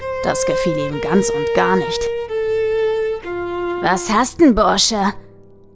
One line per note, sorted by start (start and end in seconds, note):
0.00 0.91 C5
0.91 2.28 A#4
2.28 3.20 A4
3.24 4.16 F4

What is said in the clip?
Das gefiel ihm ganz und gar nicht. Was hast denn, Bursche?